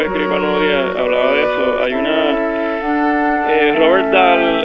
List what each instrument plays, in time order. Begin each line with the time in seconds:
0.00 bassoon F#3, clarinet F#4, oboe A#4, flute C#5
0.93 bassoon B3, oboe B4, flute D5
1.87 bassoon C#4, clarinet E4, oboe A4, flute E5
2.80 bassoon D4, clarinet D4, flute F#5
3.73 bassoon A3, clarinet C#4, flute E5
4.17 oboe G4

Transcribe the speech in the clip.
que escribí para el Nuevo Día hablaba de eso. Hay una... Eh, Robert Dahl,